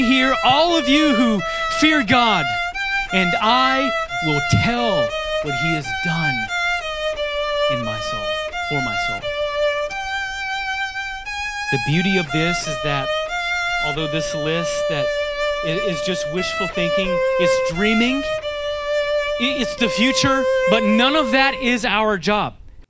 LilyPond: \new Staff \with { instrumentName = "violin" } { \time 4/4 \tempo 4 = 88 e''4 d''4 e''4 f''4 | g''8 f''8 e''4 f''4 d''8 dis''8 | f''8 g''4 f''8 dis''8 d''4 dis''8~ | dis''8 f''4 d''4 g''4.~ |
g''8 gis''4 g''8 f''8 dis''4 f''8~ | f''8 d''2.~ d''8 | e''8 d''8 c''4 f''8 dis''8 d''4~ | d''4 c''2. | }